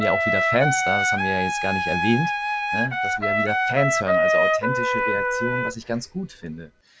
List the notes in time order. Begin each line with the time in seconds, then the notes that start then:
0.00 E5
0.60 F#5
1.17 G#5
2.91 F#5
3.21 E5
3.46 F#5
3.76 E5
4.06 D#5
4.61 B4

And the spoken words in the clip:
ja auch wieder Fans da, das haben wir ja jetzt gar nicht erwähnt, ne? dass wir ja wieder Fans hören, also authentische Reaktionen, was ich ganz gut finde.